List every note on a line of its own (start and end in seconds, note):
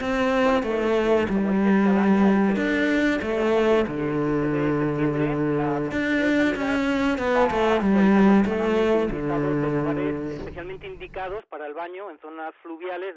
0.00 0.63 C4
0.63 1.26 A3
1.29 2.56 G3
2.56 3.20 D4
3.21 3.85 A3
3.87 5.91 D3
5.91 6.55 D4
6.55 7.18 C#4
7.18 7.50 B3
7.50 7.80 A3
7.80 8.44 G3
8.45 9.09 A3
9.10 10.38 D3